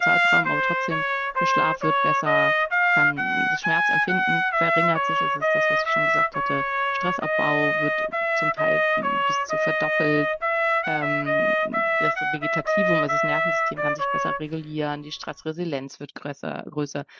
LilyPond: \new Staff \with { instrumentName = "trumpet" } { \time 4/4 \tempo 4 = 133 f''4 c''4 cis''4 c''4 | cis''4 dis''4 f''4 fis''4 | gis''4 fis''4 e''4 cis''4 | dis''4 e''4 cis''2 |
dis''2 e''4 dis''4 | cis''4 dis''2 e''4 | fis''8 e''8 dis''4 e''4 fis''8 e''8 | dis''4 e''4. d''8 cis''4 | }